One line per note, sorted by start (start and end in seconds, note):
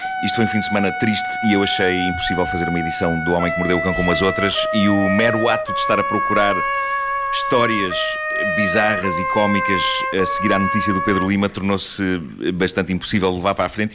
0.00 3.39 F#5
3.39 4.52 E5
4.54 5.66 D#5
5.66 7.89 C#5
7.89 9.02 D#5
9.03 10.16 C5
10.18 11.31 C#5